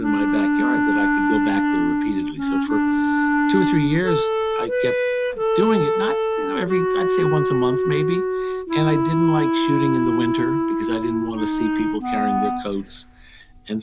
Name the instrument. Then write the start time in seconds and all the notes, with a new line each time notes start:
clarinet
0.00 D4
2.34 C#4
2.66 D4
4.02 A4
4.67 B4
5.36 A4
6.66 F#4
8.67 E4
11.32 D#4
11.98 B3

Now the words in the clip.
in my backyard that I could go back there repeatedly. So for two or three years, I kept doing it, not you know every I'd say once a month maybe, and I didn't like shooting in the winter because I didn't want to see people carrying their coats. And